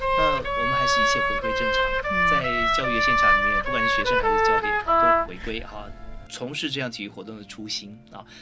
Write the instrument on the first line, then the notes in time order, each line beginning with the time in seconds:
oboe
0.00 C5
0.44 C#5
1.42 C5
2.03 D5
2.42 E5
2.83 D5
3.64 C#5
4.04 B4
4.22 A4
4.62 G#4
4.86 E4